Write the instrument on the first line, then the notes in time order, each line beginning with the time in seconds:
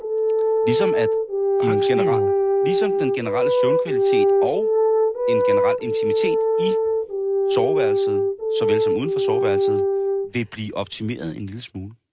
horn
0.00 A4
1.28 G4
3.22 B4
3.86 G4
4.51 A4
5.14 B4
5.79 A4
7.09 G4
8.38 A4
9.02 G4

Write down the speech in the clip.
Ligesom at din general, ligesom den generelle søvnkvalitet og en generel intimitet i soveværelset, såvel som uden for soveværelset, vil blive optimeret en lille smule.